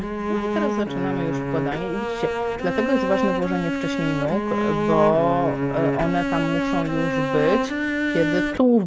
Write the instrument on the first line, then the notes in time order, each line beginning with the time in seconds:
cello
0.00 G#3
0.86 C#3
1.74 A#3
2.59 C4
3.42 C#4
4.29 G#3
5.13 C#3
6.02 C#4
6.86 C4
7.69 D4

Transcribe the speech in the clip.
No i teraz zaczynamy już wkładanie i widzicie, dlatego jest ważne włożenie wcześniej nóg, bo e, one tam muszą już być, kiedy tułów